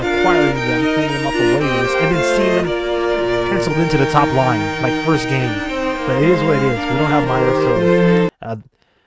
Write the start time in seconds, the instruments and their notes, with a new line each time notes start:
0.00 cello D4, viola F4, violin A#4 F5
0.55 cello D#4, viola D#4, violin G5
0.82 violin D#5
1.08 violin A#5
1.33 cello D4, viola F4
1.58 cello C4, viola G4, violin D#5 G5
1.84 cello A#3, violin C5
2.12 cello A3, viola F4, violin F5
2.39 violin D#5
2.62 cello A#3, violin A#4 D5
3.19 cello A#2
3.69 cello D#3, viola D#4, violin G5
5.16 cello D#4
5.45 cello D4
5.68 cello C4, violin C5
5.96 cello A#3
6.21 cello G#3, violin F5
6.72 cello A#3, viola D4, violin A#4
7.23 cello D#3, viola G4, violin C5
7.74 cello F3, viola F4, violin A4
8.06 viola D#4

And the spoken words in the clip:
acquiring them, claiming them off of waivers, and then seeing them penciled into the top line like first game. But it is what it is. We don't have Meier, so uh,